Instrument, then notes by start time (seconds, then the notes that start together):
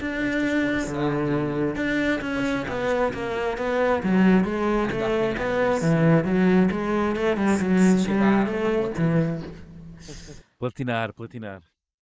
cello
0.00 D4
0.87 D3
1.75 D4
2.21 C#4
2.67 B3
3.13 A#3
3.57 B3
4.03 F#3
4.44 G#3
4.91 A3
5.37 B3
5.81 E3
6.24 F#3
6.71 G#3
7.16 A3
7.37 G3
7.59 F#3
8.07 G3
8.46 A3
8.97 E3